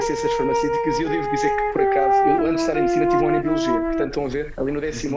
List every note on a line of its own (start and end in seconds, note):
0.00 1.02 A#4
1.04 1.72 G#4
1.75 2.37 G4
2.37 2.71 E4
2.73 3.42 F4
3.42 4.10 E4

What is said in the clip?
ciências farmacêuticas e eu devo dizer que por acaso, eu antes de estar em medicina tive um ano em biologia, portanto estão a ver, ali no décimo